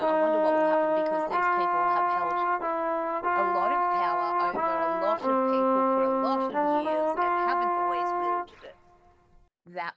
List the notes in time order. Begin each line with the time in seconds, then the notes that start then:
0.00 D#4
1.32 F4
2.61 E4
3.23 F4
4.55 E4
5.21 C4
6.52 D4
6.84 D#4
7.16 F4